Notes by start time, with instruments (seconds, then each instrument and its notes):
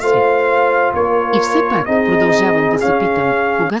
0.00 tuba A3, trombone F4, horn C5, trumpet F5
0.93 tuba A#3, horn A#4, trumpet C#5
1.85 tuba C4, trombone D#4, horn G#4, trumpet D#5
2.79 trombone C#4, tuba C#4, trumpet F5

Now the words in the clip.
свят. И все пак продължавам да се питам, кога